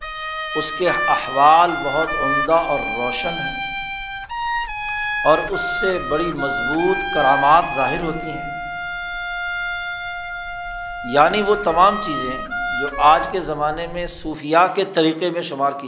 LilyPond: \new Staff \with { instrumentName = "oboe" } { \time 4/4 \tempo 4 = 144 dis''2 d''4 dis''4 | f''4 d''4 g''2~ | g''2~ g''16 ais''4 gis''8.~ | gis''4~ gis''16 f''4 dis''4 f''8.~ |
f''16 g''2 gis''4 f''8.~ | f''1~ | f''1 | dis''2 f''4 cis''4 | }